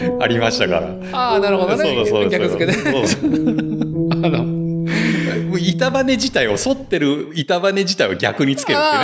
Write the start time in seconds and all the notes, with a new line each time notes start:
0.00 B3
0.63 F#3
1.28 G3
1.97 G#3
2.62 C#3
3.26 D#3
3.92 E3